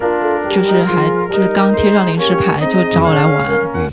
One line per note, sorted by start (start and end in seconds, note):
0.00 0.20 A#3
0.00 0.64 D4
0.00 0.43 F4
0.00 1.72 A#4
0.20 0.42 A3
0.43 0.87 G3
0.43 0.86 G4
0.67 0.86 D#4
0.86 1.28 F3
0.86 1.29 F4
0.86 1.30 G#4
1.28 1.72 G3
1.28 2.16 D#4
1.28 1.93 A#4
1.72 2.17 G#3
1.72 2.16 C5
1.93 2.15 G#4
2.15 2.59 A#3
2.15 2.59 C#4
2.15 2.59 G4
2.15 2.59 C#5
2.59 3.03 C4
2.59 3.03 D#4
2.59 3.46 G#4
2.59 3.03 D#5
3.03 3.47 C#4
3.03 3.89 C#4
3.03 3.69 F5
3.46 3.89 A#3
3.46 3.89 A#4
3.73 3.89 F#5